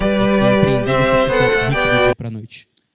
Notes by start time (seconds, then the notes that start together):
0.00 G3 G4 B4 D5
0.85 C4 C5 E5
1.28 B3 A4 F#5
1.54 A3
1.70 B3 G4 D5 G5
1.93 F#4